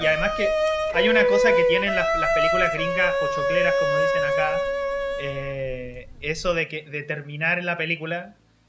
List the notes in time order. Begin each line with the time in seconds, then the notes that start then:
0.00 D#5
0.94 B4
1.85 E5
2.77 C#5